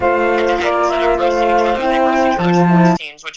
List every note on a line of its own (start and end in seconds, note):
0.00 0.58 A3
0.00 1.77 F4
0.00 0.60 C5
0.00 0.59 F5
0.60 1.18 A#3
0.60 1.18 A#4
0.60 0.89 D5
0.89 1.18 E5
1.18 1.76 A3
1.18 2.97 C5
1.18 1.78 F5
1.76 2.36 C4
1.76 2.38 E4
1.76 2.38 G5
2.38 2.97 F3
2.38 2.69 F4
2.38 2.97 A5
2.69 2.97 E4